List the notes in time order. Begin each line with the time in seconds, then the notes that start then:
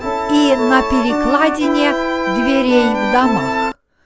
0.00 C#4 E4 A4 A5
0.55 A3 C#5
1.07 D4 F#4 D5
1.58 E4 B4 G5
2.65 B3 D4 F#5
2.94 G5
3.20 C4 E4 A4 A5